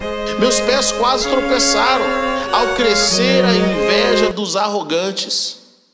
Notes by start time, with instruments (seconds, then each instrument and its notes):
0.00 cello G#3, viola G#4, violin C5 D#5
1.20 cello C#4, violin C#5 F5
1.84 cello C4
2.46 cello A#3, viola F#4, violin F#5
2.78 cello G#3, viola G#4, violin F5
3.10 cello F#3, viola A#4, violin D#5
3.70 cello G#3, viola G#4, violin C5
4.03 viola F#4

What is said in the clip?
meus pés quase tropeçaram ao crescer a inveja dos arrogantes.